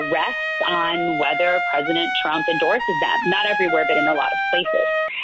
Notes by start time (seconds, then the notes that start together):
0.00 D#5
0.93 F5
1.83 F#5
2.32 G#5
2.79 A#5
3.22 G#5
3.68 F5
4.15 G5
4.64 D#5